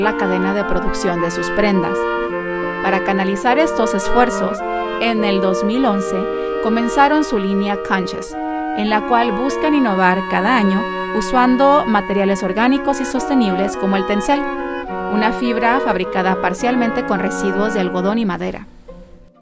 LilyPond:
<<
  \new Staff \with { instrumentName = "flute" } { \time 4/4 \tempo 4 = 105 ais'4 c''2 d''4 | c''2 d''4 dis''4 | f''8 dis''16 f''16 d''4 dis''2~ | dis''2~ dis''8 fis''4 gis''8~ |
gis''8 ais''2.~ ais''8~ | ais''2 gis''4 fis''4 | gis''2 fis''4 dis''4 | b'4 cis''4 ais'2 | }
  \new Staff \with { instrumentName = "oboe" } { \time 4/4 f'4. g'8 a'4 ais'4 | a'2 ais'2 | c''4 ais'2.~ | ais'2.~ ais'8 cis''8~ |
cis''1~ | cis''2~ cis''8 b'8 ais'4 | dis''4 cis''8 b'8 ais'4 b'4 | dis'4 gis'4 fis'2 | }
  \new Staff \with { instrumentName = "clarinet" } { \time 4/4 d'4 c'4 f'2~ | f'2. g'4 | f'2 g'2~ | g'2~ g'8 dis'4 f'8~ |
f'4. fis'2~ fis'8~ | fis'2 f'4 fis'4~ | fis'4 f'4 fis'2 | gis'4 cis'2. | }
  \new Staff \with { instrumentName = "bassoon" } { \time 4/4 ais4 a4 f4 ais4 | f2 ais4 a8 g8 | a4 ais4 dis2~ | dis2~ dis8 dis'4 cis'8 |
b8 ais8 gis8 fis2~ fis8~ | fis2 cis'4 dis'8 cis'8 | b4 cis'4 fis4 b8 ais8 | gis8 fis8 e4 fis2 | }
>>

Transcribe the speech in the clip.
la cadena de producción de sus prendas. Para canalizar estos esfuerzos, en el 2011 comenzaron su línea Conscious, en la cual buscan innovar cada año usando materiales orgánicos y sostenibles como el tencel, una fibra fabricada parcialmente con residuos de algodón y madera.